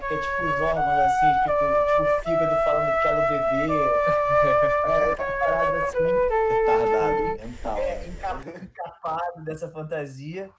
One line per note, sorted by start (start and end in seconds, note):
0.00 0.74 C#5
0.74 1.46 F#5
1.46 2.21 D5
2.24 3.68 E5
3.68 5.16 D5
5.18 5.92 C#5
5.93 6.29 B4
6.29 7.40 A4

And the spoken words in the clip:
que é tipo os órgãos assim, escrito tipo fígado falando quero beber. É, parada assim, Retardado Sim. mental. é, né? enca- encapado dessa fantasia.